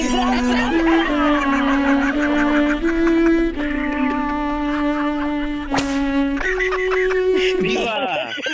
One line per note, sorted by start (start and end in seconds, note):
0.00 0.71 B3
0.71 1.06 E4
1.07 1.42 D4
1.42 2.13 C#4
2.13 2.81 D4
2.81 3.52 E4
3.55 5.67 D4
5.67 6.39 C#4
6.43 7.86 F#4